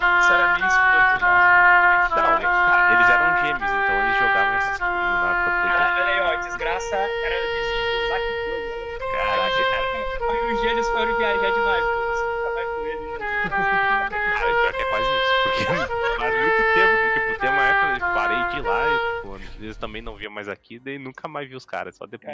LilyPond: \new Staff \with { instrumentName = "oboe" } { \time 4/4 \tempo 4 = 100 f'4 fis'4 f'4. e'8 | f'2 g'2 | f'2. ais'4~ | ais'2. c''4~ |
c''4 ais'2.~ | ais'2 gis'8 g'4 gis'8 | ais'8 c''2 ais'8 a'4~ | a'4 g'4 f'4 ais'4 | }